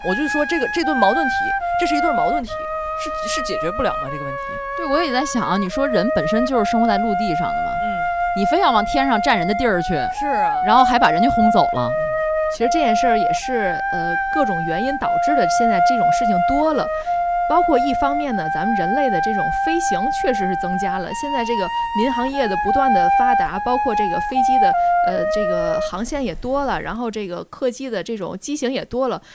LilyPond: \new Staff \with { instrumentName = "flute" } { \time 4/4 \tempo 4 = 74 gis''4 g''4 f''4 dis''4~ | dis''4 cis''2 dis''4 | f''1 | fis''8 gis''8 fis''8 f''4 dis''4 f''8~ |
f''8 g''2 f''4.~ | f''8 dis''8 f''4. g''4.~ | g''2 ais''4. gis''8 | g''4 gis''4 g''8 f''8 dis''4 | }